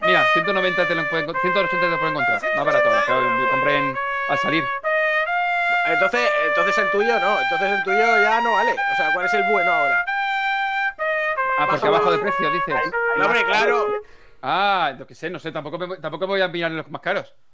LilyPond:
\new Staff \with { instrumentName = "trumpet" } { \time 4/4 \tempo 4 = 137 dis''4 d''2 c''4~ | c''4 f''8 dis''8 d''4 c''4~ | c''4 cis''2 dis''4 | f''2 d''2 |
g''2 f''4 ais''4 | g''4 f''2 g''4~ | g''4 dis''4 c''4 gis'4 | cis''4 c''8 ais'4. gis'4 | }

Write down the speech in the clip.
Mira, 190 te lo pueden, 180 te lo pueden encontrar. Más 180 barato ahora. euros, lo compré en- al salir. Entonces, entonces el tuyo no. Entonces el tuyo ya no vale. O sea, ¿cuál es el bueno ahora? Ah, Baja porque abajo de abajo. precio, dices. Hay No, hombre, más caros, claro. ¿eh? Ah, lo que sé, no sé, tampoco, me- tampoco voy a mirar los más caros.